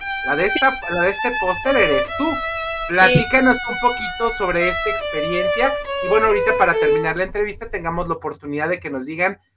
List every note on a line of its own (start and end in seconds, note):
0.00 0.81 G5
0.81 1.65 A5
1.65 2.07 D5
2.08 2.91 E5
2.93 4.59 F#5
4.59 5.00 E5
5.00 5.84 D5
5.85 6.27 C#5
6.29 6.71 B4
6.71 7.13 A4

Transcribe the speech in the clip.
La de, esta, la de este póster eres tú. Platícanos un poquito sobre esta experiencia. Y bueno, ahorita para terminar la entrevista tengamos la oportunidad de que nos digan,